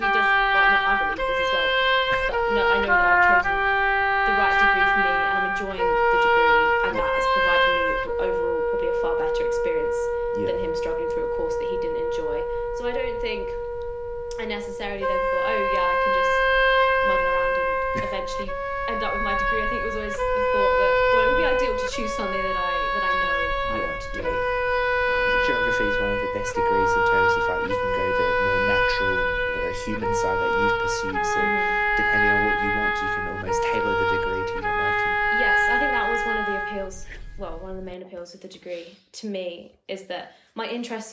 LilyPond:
\new Staff \with { instrumentName = "oboe" } { \time 4/4 \tempo 4 = 52 g'4 c''4 ais'8 f'8 g'4~ | g'4 ais'4 c''4 ais'4~ | ais'1~ | ais'4 c''2. |
cis''4. b'4. cis''4~ | cis''4 b'2 ais'4 | b'2 ais'4 gis'4~ | gis'4 ais'4 gis'2 | }